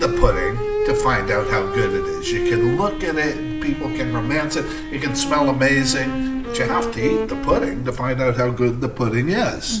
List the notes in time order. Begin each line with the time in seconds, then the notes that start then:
0.00 F4
0.30 G4
0.55 G#4
1.12 G4
2.25 F4
2.83 D#4
5.03 C#4
5.59 C4
6.44 A#3
6.99 A3
7.28 C#4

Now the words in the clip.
the pudding to find out how good it is. You can look at it, people can romance it, it can smell amazing, but you have to eat the pudding to find out how good the pudding is.